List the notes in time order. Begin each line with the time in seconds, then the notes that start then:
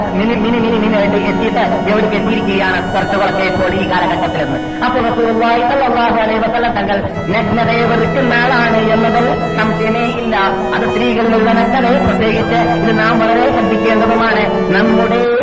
0.00 F#3 C#4 A#4 F#5
3.04 B3 D#4 B4
7.09 E3 G#4 E5
10.17 B3 F#4 D#5
11.19 G3 B3 E5
11.71 F#3
12.22 E3 E4 G5
13.21 A3 A4 C#5
13.71 G#3
14.25 F#3 F#4 D5